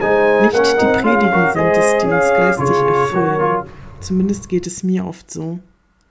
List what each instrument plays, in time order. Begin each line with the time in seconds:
0.00 tuba G#3, trombone D#4, horn C5, trumpet G#5
0.52 tuba A#3, trombone C#4, horn A#4, trumpet F#5
0.77 tuba C4, trombone D#4
1.02 tuba C#4, trombone F4, horn G#4, trumpet F5
1.31 trombone F#4, horn A#4
1.55 tuba G#3, trombone G#4, horn C5, trumpet D#5
2.03 tuba C#4, horn C#5
2.10 trumpet F5
2.57 tuba C#3, trombone F4, horn G#4, trumpet C#5
3.11 tuba F#3, trombone F#4, horn A#4
3.39 trombone F4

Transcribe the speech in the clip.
nicht die Predigen sind es, die uns geistig erfüllen. Zumindest geht es mir oft so.